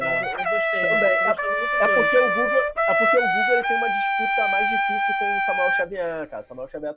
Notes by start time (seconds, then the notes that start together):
0.00 E5
0.23 F#5
0.37 G5
0.44 E5
1.37 D5
2.76 E5
3.17 F#5
3.63 G5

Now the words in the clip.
eu, eu, gostei. Né? Também. Né? É, é porque o Guga, é porque o Guga ele tem uma disputa mais difícil com o Samuel Xavier, cara. Samuel Xavier